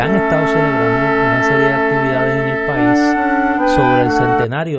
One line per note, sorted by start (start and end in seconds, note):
0.00 2.73 A3
0.00 2.74 C#4
0.00 3.59 A4
0.00 2.73 E5
2.73 4.44 D4
2.73 3.15 D4
2.73 3.59 F#5
3.15 3.56 C#4
3.56 3.99 B3
3.56 4.05 B4
3.56 4.02 G5
4.02 4.44 A3
4.02 4.44 F#4
4.02 4.44 F#5